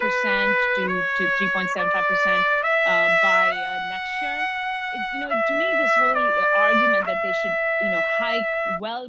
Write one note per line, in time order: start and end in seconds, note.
0.00 0.87 B4
0.87 1.76 C#5
1.77 2.63 D5
2.63 3.51 E5
3.51 5.28 F#5
5.29 6.14 E5
6.14 7.02 D5
7.05 8.80 E5